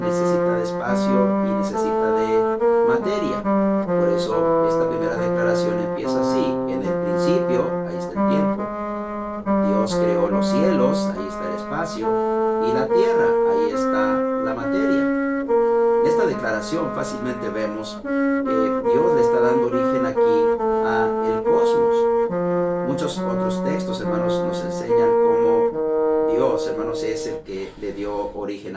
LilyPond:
\new Staff \with { instrumentName = "bassoon" } { \time 4/4 \tempo 4 = 70 f4 g4 a4 ais8 gis8 | g8 f8 e4 f4 c4 | f4. g8 gis4 g8 f8 | g4 gis4 a4 ais4 |
c'4 cis'4 ais4 gis4~ | gis4 cis'8 c'8 ais4 c'8 ais8 | a4 ais4 f4 fis4 | f4 ais4 dis2 | }